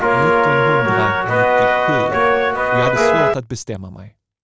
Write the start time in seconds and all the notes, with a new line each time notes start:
0.00 A#3 F4 A#4 C#5
0.84 F#3 F#4
1.28 B3 B4 D#5
2.11 A#3 C#5
2.53 B3 B4 D#5
2.94 A#3 G#4 E5
3.13 G#3